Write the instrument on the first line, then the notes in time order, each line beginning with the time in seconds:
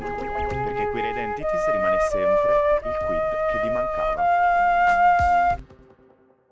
flute
0.00 G#4
1.40 D#5
2.10 D5
2.81 D#5
4.16 F5